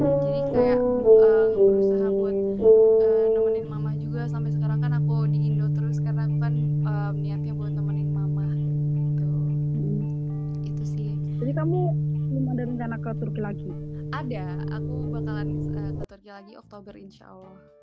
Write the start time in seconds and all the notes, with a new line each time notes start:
0.00 C#4
0.53 B3
1.03 A3
1.55 G3
2.61 A3
3.61 D3